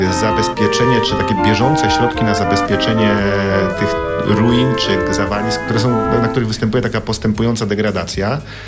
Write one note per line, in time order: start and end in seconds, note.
0.00 0.55 C4
0.00 0.26 D#4
0.00 0.56 D#5
0.00 0.53 A5
0.26 0.53 F4
0.54 1.07 A#3
0.54 1.35 G4
0.54 1.06 D5
0.54 1.07 A#5
1.06 1.33 C4
1.06 1.32 D#5
1.06 1.59 A5
1.34 1.59 D4
1.34 1.58 F4
1.34 1.61 F5
1.58 2.37 D#4
1.58 2.12 D#4
1.58 2.14 A#4
1.58 2.12 G5
2.14 2.41 A3
2.14 2.40 C5
2.14 2.66 F5
2.41 2.68 B3
2.41 2.67 D4
2.41 2.69 D5
2.66 3.18 C4
2.66 2.93 D#4
2.66 2.94 G4
2.66 3.19 D#5
2.94 3.20 F4
2.94 3.21 A4
3.18 3.45 G3
3.18 3.72 G4
3.18 4.53 B4
3.18 3.72 D5
3.48 3.75 F3
3.72 4.26 E3
3.72 4.25 G#4
3.72 3.98 E5
4.02 4.25 D5
4.25 4.79 A3
4.25 4.79 E4
4.25 5.31 C5
4.53 5.31 A4
4.81 5.34 D3
4.81 5.04 F4
5.04 5.31 D4
5.31 5.86 E3
5.31 5.59 B3
5.31 5.84 G#4
5.31 5.85 B4
5.62 5.71 C4
5.71 5.84 D4
5.84 6.39 A2
5.84 6.40 C4
5.84 6.37 E4
5.84 6.41 A4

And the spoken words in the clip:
zabezpieczenie, czy takie bieżące środki na zabezpieczenie tych ruin, czy zawalisk, które są, na których występuje taka postępująca degradacja.